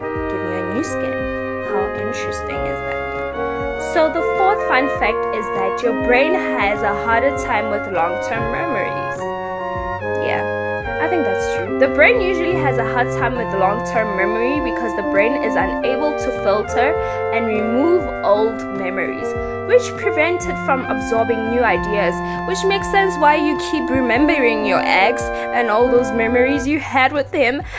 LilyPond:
<<
  \new Staff \with { instrumentName = "trumpet" } { \time 4/4 \tempo 4 = 72 dis''2. f''4 | fis''4 f''8 dis''8 cis''4 dis''4 | f''4. fis''8 gis''4 ais''4 | gis''4 g''4 e''2 |
a''2. g''4 | f''2 e''2 | f''4 g''4 a''2~ | a''2 g''2 | }
  \new Staff \with { instrumentName = "horn" } { \time 4/4 ais'4 c''2 cis''4~ | cis''4 c''4 ais'4 gis'4~ | gis'4 cis''8 c''8 cis''2 | c''4 cis''4 c''2~ |
c''2 d''2 | c''4 d''4 c''2~ | c''1~ | c''4 d''2 c''8 ais'8 | }
  \new Staff \with { instrumentName = "trombone" } { \time 4/4 g'2 gis'2 | cis'8 dis'8 f'2 dis'4 | cis'8 c'8 cis'8 dis'8 f'4 fis'8 f'8 | dis'4 ais'4 g'2 |
f'2. g'4 | a'4 g'2. | f'4. e'8 f'2~ | f'2. e'4 | }
  \new Staff \with { instrumentName = "tuba" } { \time 4/4 dis'4 c'4 gis4 cis'4 | ais4 a4 ais4 c'4 | cis'2 cis4 fis4 | gis4 ais4 c'4 c4 |
f4 f'8 e'8 d'8 c'8 ais4 | a4 b4 c'4 ais4 | a8 f8 c'4 f2 | f'8 e'8 d'8 c'8 ais4 c'4 | }
>>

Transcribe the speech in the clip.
give you a new skin. How interesting is that? So the fourth fun fact is that your brain has a harder time with long-term memories. Yeah I think that's true. The brain usually has a hard time with long term memory because the brain is unable to filter and remove old memories, which prevent it from absorbing new ideas, which makes sense why you keep remembering your ex and all those memories you had with him